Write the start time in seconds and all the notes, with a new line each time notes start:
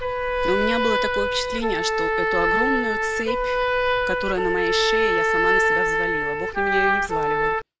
0.00 B4
1.62 A4
3.26 B4
4.36 A4
6.54 G4
7.09 A4